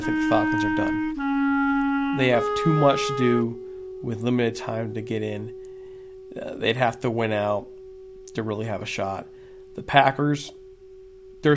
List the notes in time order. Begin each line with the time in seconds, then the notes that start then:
0.00 D#4
1.15 C#4
2.30 G#4
3.43 F#4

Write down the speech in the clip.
think the Falcons are done. They have too much to do with limited time to get in. Uh, they'd have to win out to really have a shot. The Packers, their